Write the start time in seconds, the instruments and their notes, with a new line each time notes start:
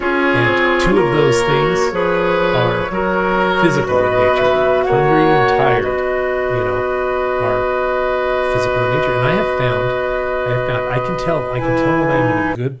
0.00 bassoon C#4, clarinet F4, oboe G#4, flute C#5
0.44 bassoon C4
0.95 bassoon A#3, oboe A#4
1.45 clarinet F#4
1.91 bassoon F3, clarinet G#4, oboe B4
2.90 bassoon F#3, clarinet F#4, oboe A#4
3.87 bassoon B3, oboe B4, flute D#5
4.36 flute E5
4.83 bassoon A#3, oboe C#5, flute F#5
5.81 bassoon B3, oboe B4, flute D#5
11.58 bassoon E3, clarinet E4, flute G#5
12.07 clarinet D#4